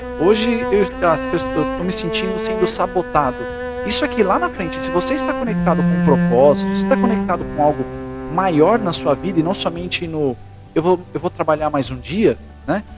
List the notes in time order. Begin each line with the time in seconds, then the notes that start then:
0.00 B3
0.91 C4
1.82 A3
2.72 B3
4.55 C4
5.46 F3
6.40 G3
7.28 C3